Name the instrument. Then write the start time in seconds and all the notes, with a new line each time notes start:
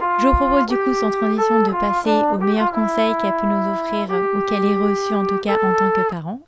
trombone
0.00 F4
0.70 G4
1.37 A4
1.71 F4
2.04 D4
2.41 G4
2.59 F4
2.73 E4
4.08 G4
5.47 A4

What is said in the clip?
Je vous propose du coup sans transition de passer aux meilleurs conseils qu'elle pu nous offrir euh, ou qu'elle ait reçu en tout cas en tant que parent.